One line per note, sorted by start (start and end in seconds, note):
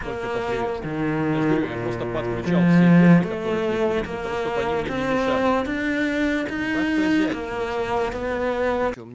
0.01 0.82 A#3
0.83 1.63 D#3
1.63 2.44 A#2
2.45 3.23 F3
3.23 4.04 A3
4.05 4.86 A#3
4.88 5.65 C4
5.65 6.46 D4
6.49 7.30 D#4
7.32 8.12 A#3
8.12 8.93 B3